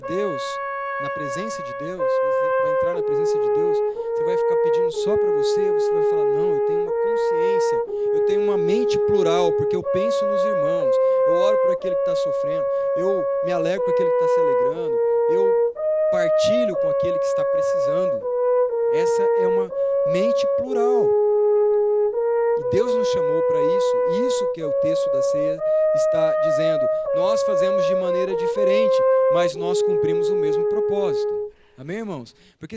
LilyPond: \new Staff \with { instrumentName = "horn" } { \time 4/4 \tempo 4 = 61 cis''2 c''4 gis'4 | ais'4 gis'2 ais'4 | gis'2 cis''4 c''4 | cis''2 b'4 ais'4 |
dis''4 cis''4. b'8 ais'4 | cis''4 gis'4. ais'8 b'4~ | b'4 cis''4 dis''4. cis''8~ | cis''8 c''16 ais'16 c''4 gis'2 | }